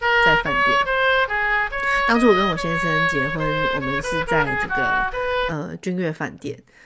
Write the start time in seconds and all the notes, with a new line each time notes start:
0.01 A#4
0.44 C#5
0.85 C5
1.27 G#4
1.71 C#5
2.13 D#5
2.55 C#5
3.38 C5
3.80 C#5
4.03 B4
4.27 A#4
4.45 G#4
4.69 F#4
5.12 B4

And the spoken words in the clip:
在饭店？当初我跟我先生结婚，我们是在这个呃君悦饭店，